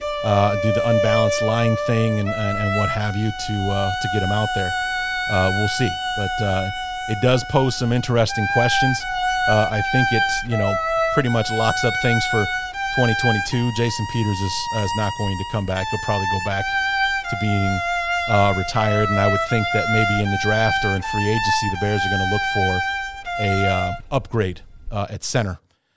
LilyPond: \new Staff \with { instrumentName = "violin" } { \time 4/4 \tempo 4 = 80 d''2. e''4 | fis''1~ | fis''2. g''4 | fis''4 g''4 e''4 fis''4~ |
fis''4 g''4 ais''2~ | ais''4 a''4 g''4 f''4~ | f''4 e''4 f''4 g''4 | a''4 g''2 f''4 | }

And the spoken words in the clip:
uh, do the unbalanced line thing and, and, and what have you to uh, to get him out there. Uh, we'll see, but it does pose some interesting questions. I think it you know pretty much locks up things for 2022. Jason Peters is is not going to come back. He'll probably go back to being uh, retired, and I would think that maybe in the draft or in free agency, the Bears are going to look for a upgrade at center